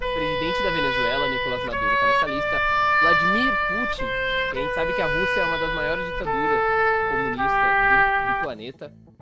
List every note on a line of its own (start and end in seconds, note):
0.01 1.70 B4
1.71 2.26 C#5
2.26 3.96 D5
3.97 4.54 C5
4.54 6.24 B4
6.25 7.37 A4
7.37 8.46 G4